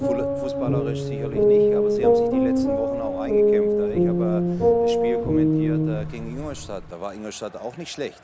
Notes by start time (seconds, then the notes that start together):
0.00 C#4
0.67 C#3
1.35 G#3
2.02 A#3
2.32 C4
2.64 C#4
3.27 G#3
3.94 F3
4.59 A#3
5.26 D#3